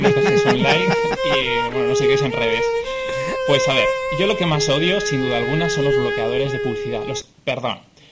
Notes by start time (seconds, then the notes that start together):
0.01 G#4
0.58 A#4
1.15 C5
1.43 A#4
1.72 G#4
2.29 A#4
2.83 C5
4.52 G#4